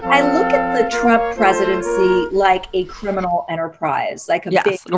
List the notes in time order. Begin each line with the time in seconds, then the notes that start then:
0.00 F3 C4 A4 F5
0.90 A#3 F4
1.11 C#5
1.35 A3 F4 C5
1.78 A#3 C#5
1.85 A#4